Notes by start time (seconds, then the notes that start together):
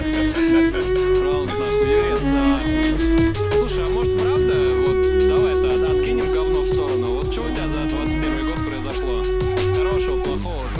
0.00 D#4
0.36 E4
0.72 F#4
1.48 G#4
2.21 C#4
2.59 D#4
2.97 E4
3.35 G#4
3.69 F#4
7.39 D#4
8.90 F#4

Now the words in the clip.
Раунд нахуй. Юрец, а, Слушай, а может правда, вот давай это от- откинем говно в сторону. Вот что у тебя за 21 год произошло? Хорошего, плохого?